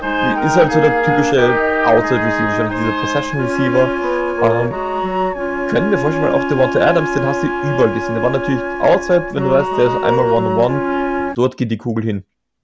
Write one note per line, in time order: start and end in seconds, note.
0.00 0.68 G#3
0.00 1.00 D#4
0.00 0.35 C5
0.00 0.35 G#5
0.35 0.67 A#4
0.35 0.68 G5
0.67 1.34 A#3
0.67 1.34 G#4
0.67 1.35 F5
1.03 1.36 D4
1.34 1.97 D#3
1.34 3.35 D#4
1.34 2.02 G4
1.34 2.68 D#5
1.97 3.31 G#3
1.97 2.68 G#4
2.68 3.36 C5
2.68 4.68 G#5
3.35 4.01 C#4
3.35 4.68 F4
3.35 11.35 C#5
4.01 4.34 B3
4.36 4.69 A#3
4.69 5.02 G#3
4.69 5.36 F#4
4.69 5.34 A#5
5.02 5.34 F#3
5.34 9.34 C#4
5.34 9.36 F4
5.34 9.34 G#5
9.35 9.68 F#3
9.35 10.64 F#4
9.35 10.67 A#5
9.70 10.01 G#3
10.01 10.34 A#3
10.36 10.68 F#3
10.64 11.35 C#4
10.64 11.31 F4
10.64 11.34 G#5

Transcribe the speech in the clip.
ist halt so der typische Outside Receiver, wahrscheinlich dieser Possession Receiver. Ähm, könnten wir vorstellen, weil auch der Devonta Adams, den hast du überall gesehen. Der war natürlich Outside, wenn du weißt, der ist einmal One-on-One, dort geht die Kugel hin.